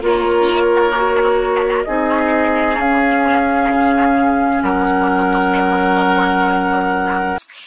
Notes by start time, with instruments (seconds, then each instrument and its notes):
0.00 bassoon A#3, clarinet F4, oboe A#4, flute C#5
0.95 clarinet F#4
1.83 bassoon C4, clarinet D#4, oboe G#4, flute D#5
2.76 clarinet C#4, bassoon C#4, flute F5
3.68 bassoon C#3
4.62 bassoon F#3, oboe A#4, flute F#5